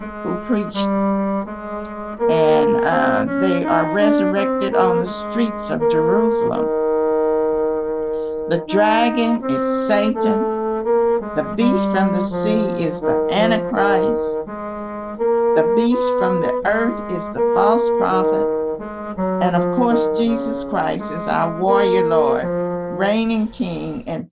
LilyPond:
\new Staff \with { instrumentName = "bassoon" } { \time 4/4 \tempo 4 = 83 gis4 g4 gis4 ais4 | c'8 cis'8 dis'8 d'8 c'8 ais8 gis4 | ais4 dis2. | dis'4 c'4 a4 ais8 gis8 |
g4 f4 dis8 f8 dis4 | gis4 ais4 b4 gis4 | ais4 dis4 gis8 fis8 f8 dis8 | cis4 gis4 ais4 f4 | }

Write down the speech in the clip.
who preached, and uh, they are resurrected on the streets of Jerusalem. The dragon is Satan. The beast from the sea is the Antichrist. The beast from the earth is the false prophet. And of course, Jesus Christ is our warrior Lord, reigning king and